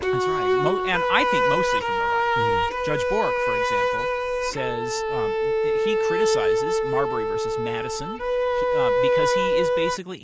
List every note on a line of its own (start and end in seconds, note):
0.02 0.93 F#4
0.93 1.81 B4
1.81 2.71 A#4
2.71 4.52 B4
4.55 8.19 A4
8.19 9.97 B4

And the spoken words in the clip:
That's right. Mo- and I think mostly from the right. Mm-hmm. Judge Bork, for example, says um, he criticizes Marbury versus Madison he, uh, because he is basically